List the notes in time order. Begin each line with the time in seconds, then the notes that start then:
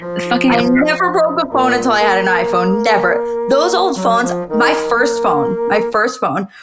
0.00 F3
1.49 A#2
1.98 A#3
3.95 F#3
4.21 F3
4.48 D#3
4.94 A#3